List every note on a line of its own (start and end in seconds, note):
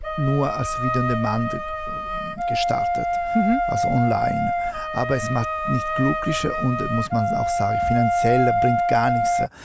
0.02 2.36 D#5
2.36 4.72 F5
4.72 7.09 D#5
7.09 9.46 F5